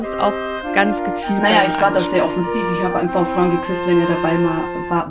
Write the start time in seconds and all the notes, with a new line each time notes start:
0.00 C4 G4 C5 D#5
0.62 D4 F4 F5
0.95 A#4
1.21 D#4 G5
1.82 D4 F4 A#5
2.41 A#3 D5
2.89 G5
3.04 C4 E4 C5
3.63 F3 F4 A5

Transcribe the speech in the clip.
es auch ganz gezielt? Naja, ich war da sehr offensiv. Ich habe einfach Frauen geküsst, wenn er dabei mal war,